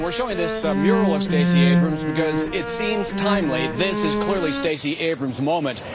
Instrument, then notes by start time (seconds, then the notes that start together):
cello
0.00 A#3
0.33 A3
0.62 G3
1.28 F3
1.89 D#3
2.47 A#3
3.11 G3
3.43 D#3
3.74 G#3
4.37 C#4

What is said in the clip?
We're showing this uh, mural of Stacey Abrams because it seems timely. This is clearly Stacey Abrams' moment.